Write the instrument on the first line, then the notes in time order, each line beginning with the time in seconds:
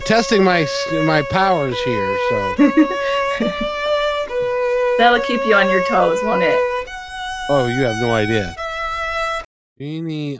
violin
0.00 C#5
1.70 B4
2.57 C#5
3.40 D5
4.29 B4
5.14 C#5
5.99 B4
6.86 F#5
8.56 E5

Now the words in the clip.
testing my my powers here so. That'll keep you on your toes, won't it? oh you have no idea. Jeannie